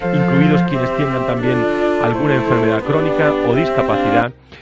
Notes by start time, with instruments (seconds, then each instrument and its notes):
0.00 cello F3, viola A4, horn C5, flute F5
0.71 cello C4, viola G4, flute E5
1.37 cello D4, viola F4, horn A4, flute D5
2.11 cello A3, viola E4, flute C5
2.79 cello B3, viola D4, horn G4, flute D5
3.52 viola C4, cello C4, flute E5
3.90 viola D4, flute F5